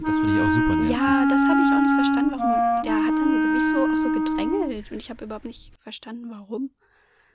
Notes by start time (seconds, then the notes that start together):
0.00 D#4
0.94 C#4
2.35 A#3
2.83 D#4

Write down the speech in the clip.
Das finde ich auch super nervig. Ja, das habe ich auch nicht verstanden, warum, der hat dann wirklich so, auch so gedrängelt und ich habe überhaupt nicht verstanden, warum